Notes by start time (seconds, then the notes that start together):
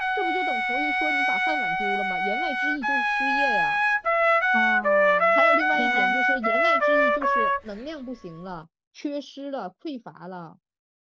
0.00 F#5
2.81 G#5
4.04 E5
4.41 F#5
4.83 D5
5.20 E5
5.59 F#5
6.42 E5
6.80 D5
7.21 C#5